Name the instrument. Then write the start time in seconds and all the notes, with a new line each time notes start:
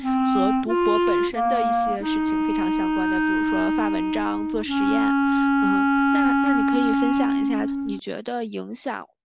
clarinet
0.00 C4
0.65 F4
1.31 A#3
2.00 D#4
4.65 C#4